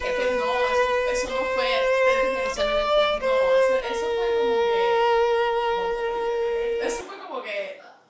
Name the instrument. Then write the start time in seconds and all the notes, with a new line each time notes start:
violin
0.00 B4
1.28 C5
2.56 D5
3.21 C5
3.82 A#4